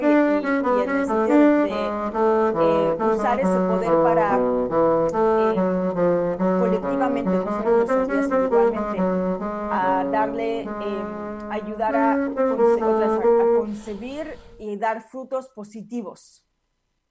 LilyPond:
\new Staff \with { instrumentName = "bassoon" } { \time 4/4 \tempo 4 = 141 d'4 cis'8 b8 cis'8 a8 d'4 | gis4 a4 e4 a8 gis8 | fis4 e4 b,4 e4 | a4 fis4 f4 fis4 |
cis4 fis8 gis8 ais8 c'8 cis'8 c'8 | ais8 gis8 fis4 gis4 cis4~ | cis4 gis2. | cis'4 c'8 ais8 a4 ais4 | }